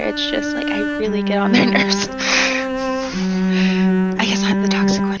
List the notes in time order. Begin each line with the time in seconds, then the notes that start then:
0.00 D4
1.04 G3
2.07 C4
3.13 F#3
4.17 G3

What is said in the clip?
It's just like I really get on their nerves. I guess I'm the toxic one.